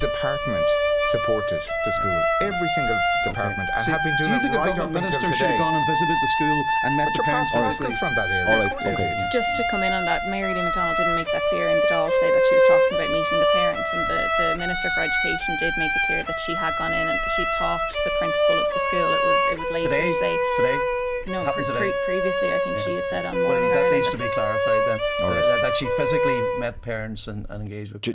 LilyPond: \new Staff \with { instrumentName = "violin" } { \time 4/4 \tempo 4 = 72 d''2 e''4 f''4 | g''2 a''2~ | a''4. g''4 f''4.~ | f''8 e''4 d''4 c''4 d''8~ |
d''8 e''4 fis''4 g''4 e''8~ | e''4. d''4 cis''4 b'8~ | b'4. cis''2~ cis''8 | b'4 cis''4 d''4 b'4 | }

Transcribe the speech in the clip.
department supported the school. Yeah. Every single department, okay. and so have been doing do you think it right a government minister should have gone and visited the school and met but the parents physically? from that area. All right. Of course okay. did. Just to come in on that, Mary Lou McDonald didn't make that clear in the Dáil today that she was talking about meeting the parents, and the, the Minister for Education did make it clear that she had gone in and she talked to the principal of the school. It was it was later today. Today. Today. No, pre- pre- previously I think yeah. she had said on Morning well, that Ireland needs to be clarified then. Uh, that, that, she physically met parents and, and engaged with.